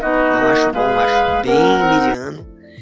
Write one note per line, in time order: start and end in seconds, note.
0.00 0.38 B3
0.00 0.72 D#4
0.00 0.72 F#4
0.00 0.71 D#5
0.39 0.71 A#3
0.71 1.43 G#3
0.71 1.43 G#4
0.71 1.45 B4
0.71 1.44 F5
1.43 1.78 A#3
1.43 1.79 C#4
1.43 2.15 A#4
1.43 2.15 F#5
1.78 2.14 C4
1.78 2.15 D#4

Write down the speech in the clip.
não acho bom, acho bem mediano.